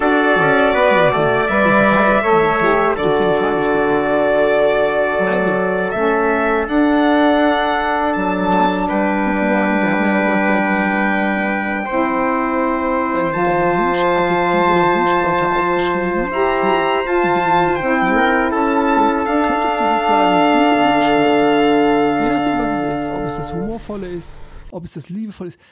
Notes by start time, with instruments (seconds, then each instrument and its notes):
0.00 bassoon D4, saxophone F#4, trumpet A4, violin D5
0.39 bassoon C#4
0.73 bassoon B3, trumpet B4
1.11 bassoon A3, trumpet D5
1.47 bassoon G3, saxophone B4, violin E5
2.21 bassoon A3, saxophone A4, trumpet C#5
2.60 saxophone G4
2.94 bassoon D3, saxophone F#4, trumpet A4, violin D5
5.19 bassoon F#3
5.90 bassoon A3, saxophone C#4, violin E5
6.67 bassoon D4, saxophone D4, violin F#5
8.13 bassoon F#3, violin A5
8.88 bassoon G3, trumpet B4, violin G5
11.85 bassoon C4, saxophone E4, trumpet C5
13.31 bassoon F3, saxophone F4, violin A5
16.30 bassoon E4, saxophone G4, violin A#5
17.04 saxophone F4, bassoon F4, violin A5
17.75 bassoon C4, saxophone E4, violin G5
18.15 trumpet A#4
18.51 bassoon C#4, trumpet A4, violin A5
19.25 saxophone D4, bassoon D4, violin F5
20.74 bassoon D3